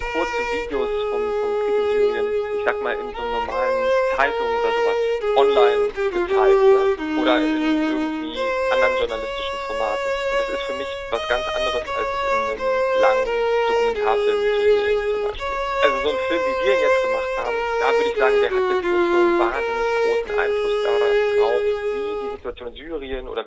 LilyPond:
\new Staff \with { instrumentName = "violin" } { \time 4/4 \tempo 4 = 86 ais'4 gis'2.~ | gis'8 ais'8 c''4 ais'4. gis'8~ | gis'8 g'16 f'16 g'4 dis'2 | c''4 cis''2. |
dis''4 cis''4 c''4 ais'4 | gis'2 cis''4 c''4~ | c''4 ais'4 gis'8 fis'8 f'4 | ais'4 gis'2. | }